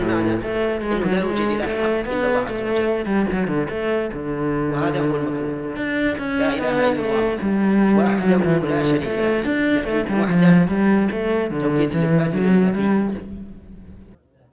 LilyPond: \new Staff \with { instrumentName = "cello" } { \time 4/4 \tempo 4 = 146 a,4 a4 gis8 fis8 gis4 | a4 b4 a4. g8 | fis8 d8 a4 d2~ | d2 d'4 cis'4 |
b4 a4 g2 | fis8 e8 d4 a4 d'4 | a8 g8 f4 g4 a4 | d4 e4 fis4 g4 | }